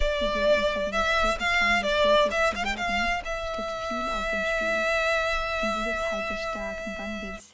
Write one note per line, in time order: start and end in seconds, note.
0.00 0.91 D5
0.91 1.38 E5
1.39 1.83 F5
1.83 2.29 D5
2.30 2.53 E5
2.55 2.65 F5
2.65 2.76 G5
2.76 3.22 F5
3.25 7.40 E5